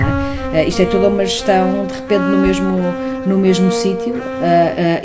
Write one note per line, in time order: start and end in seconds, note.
0.01 0.36 C#4
0.36 0.70 C4
0.70 1.38 A#3
1.38 2.07 C4
2.07 2.77 C#4
2.78 3.46 C4
3.46 4.16 A#3
4.18 4.86 C4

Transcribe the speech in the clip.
é? Uh, isto é toda uma gestão, de repente, no mesmo, no mesmo sítio, uh, uh,